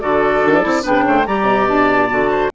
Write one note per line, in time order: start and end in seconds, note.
0.00 0.42 D3
0.00 0.60 F#4
0.00 0.82 A4
0.00 0.83 D5
0.42 0.63 D4
0.60 0.83 C4
0.60 0.81 E4
0.82 1.04 B3
0.82 1.24 D4
0.82 1.03 B4
0.82 1.25 G5
1.06 1.26 A3
1.06 1.27 C5
1.25 1.68 G3
1.25 2.10 G4
1.25 2.30 D5
1.25 1.67 A#5
1.68 2.09 D4
1.68 2.50 A5
2.10 2.50 D3
2.10 2.50 F#4
2.30 2.50 C5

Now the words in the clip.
Før så um,